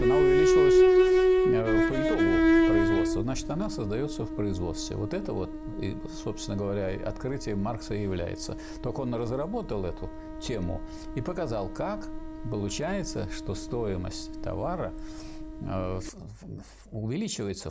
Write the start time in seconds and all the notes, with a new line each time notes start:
0.00 F#4
1.65 E4
1.91 D#4
2.17 E4
3.23 D#4